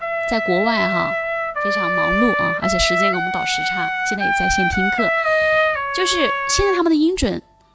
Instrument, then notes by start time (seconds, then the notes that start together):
trumpet
0.00 E5
1.54 D5
2.61 E5
3.13 F#5
4.19 G5
4.72 F#5
4.98 E5
5.24 D#5
5.75 C#5